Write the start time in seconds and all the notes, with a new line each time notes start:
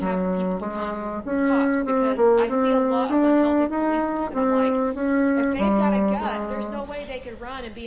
0.00 F#3
0.60 G#3
1.25 C#4
1.85 C4
2.16 A#3
2.48 C4
3.08 D4
3.69 D#4
4.33 C4
4.94 C#4
5.58 G3
6.18 G#3